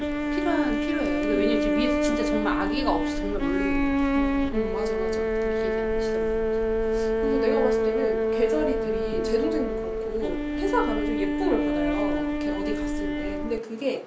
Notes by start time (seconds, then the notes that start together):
0.00 D4
3.38 C#4
4.52 A3
10.21 D4